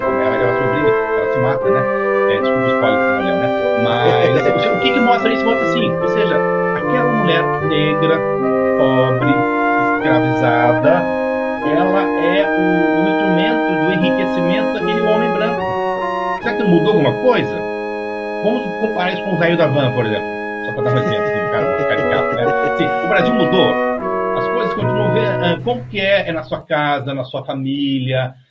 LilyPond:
<<
  \new Staff \with { instrumentName = "trumpet" } { \time 4/4 \tempo 4 = 75 c''2 d''4 e''8 f''8 | g''4. f''4 e''8. d''8.~ | d''2~ d''8 dis''4 f''8~ | f''8 g''4 gis''2 g''8~ |
g''4. gis''2 ais''8~ | ais''8 gis''2.~ gis''8~ | gis''2 dis''4 e''4 | fis''4 dis''4 cis''4 b'4 | }
  \new Staff \with { instrumentName = "horn" } { \time 4/4 g'4 a'8 c''4 b'8 c''4 | d''4 c''8 d''8 b'8 c''4.~ | c''8 b'8 a'8 b'4 c''4 ais'8~ | ais'4. c''4 ais'4.~ |
ais'4. c''4 cis''4.~ | cis''8 c''2.~ c''8~ | c''2. cis''4~ | cis''4 b'4 ais'4 fis'4 | }
  \new Staff \with { instrumentName = "trombone" } { \time 4/4 e'2 g'2~ | g'2.~ g'8 a'8~ | a'8 f'4 g'2 f'8~ | f'8 dis'2 f'4 dis'8~ |
dis'2~ dis'8 gis'4 fis'8 | f'8 dis'2.~ dis'8~ | dis'2 gis'2 | fis'2 e'4 dis'4 | }
  \new Staff \with { instrumentName = "tuba" } { \time 4/4 c'8 b8 a4 g4 c'4~ | c'8 b8 a8 b8 g8 c'8 e8 f8~ | f8 d4 g4 c'4 d'8~ | d'8 dis'4 c'4 d'4 dis'8~ |
dis'4. c'4 f4 fis8~ | fis8 gis2.~ gis8~ | gis2. cis'8 b8 | ais4 b4 fis4 b,4 | }
>>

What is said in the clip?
forma, ela, ela se obriga, ela se mata, né? É, desculpa o spoiler para quem não leu, né? Mas o, o que, que mostra isso? Mostra assim, ou seja, aquela mulher negra, pobre, escravizada, ela é o, o, instrumento do enriquecimento daquele homem branco. Será que mudou alguma coisa? Vamos comparar isso com o velho da van, por exemplo. Só para dar um exemplo, assim, um cara caricato, né? Sim, o Brasil mudou. As coisas continuam uh, como que é, é na sua casa, na sua família,